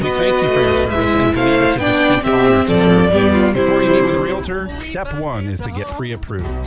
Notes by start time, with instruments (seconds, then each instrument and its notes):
0.00 cello B3, viola F#4, violin B4 D#5
0.47 cello A3
0.89 cello G#3, viola E4, violin E5
1.34 cello A3, violin C5 F5
1.76 cello B3, viola D4, violin D5 G5
2.21 viola C4, cello C4, violin G4 E5
2.67 cello F3, violin A4 D5
3.10 cello G3, viola B3, violin G4
3.32 violin F4
3.53 cello C3, viola G3, violin E4 C5